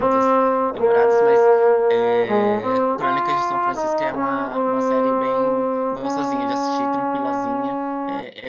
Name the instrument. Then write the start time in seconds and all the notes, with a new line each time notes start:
trombone
0.00 C4
0.78 A#3
2.27 G#3
2.61 C4
3.01 F4
3.75 D#4
4.13 C#4
4.52 C4
5.99 C#4